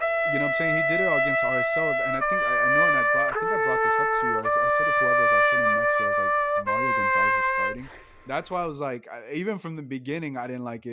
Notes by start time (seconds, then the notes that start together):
0.00 E5
2.20 D5
3.34 A4
4.43 D5
6.66 C5